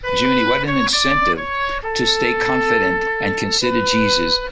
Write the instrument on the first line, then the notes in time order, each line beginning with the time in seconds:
oboe
0.03 B4
0.66 C#5
0.91 D5
1.36 C#5
1.82 A4
3.61 B4